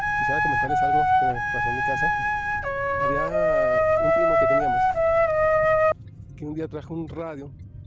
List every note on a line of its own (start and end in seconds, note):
0.00 0.66 G#5
0.67 1.32 F#5
1.33 2.63 G#5
2.63 3.29 C#5
3.30 3.96 D#5
3.96 4.59 E5
4.59 4.92 F#5
4.94 5.26 E5
5.26 5.92 D#5